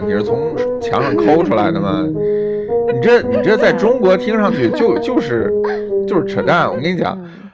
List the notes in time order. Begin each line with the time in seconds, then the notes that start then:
0.00 G#3
0.27 A#3
0.55 B3
0.80 A#3
1.06 G#3
1.32 F#3
1.59 E3
1.87 D#3
2.13 G#3
2.68 A#3
3.22 B3
4.80 A#3
5.38 G#3
5.88 G3
6.42 F#3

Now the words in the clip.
你是从墙上抠出来的吗？你这你这在中国听上去就就是就是扯淡。我跟你讲，